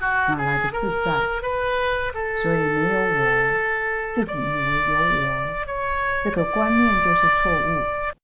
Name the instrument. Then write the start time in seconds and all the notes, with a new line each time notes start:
oboe
0.00 F#4
0.37 G#4
0.72 A#4
1.42 B4
2.14 A4
4.27 D5
5.66 C#5
6.37 D5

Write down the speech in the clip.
哪来的自在？所以没有我，自己以为有我，这个观念就是错误，